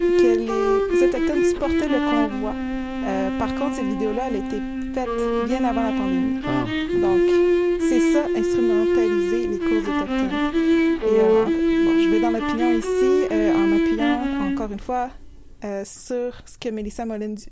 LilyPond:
\new Staff \with { instrumentName = "viola" } { \time 4/4 \tempo 4 = 131 f'4 g'4 f'8 e'8 f'8 e'8 | d'4 c'2.~ | c'2. ais4 | c'2 d'8 dis'8 f'4~ |
f'4 e'4 f'2~ | f'4 e'8 d'8 c'8 d'8 e'4 | a4 e'2 d'8 e'8 | fis'4 e'4. d'8 cis'4 | }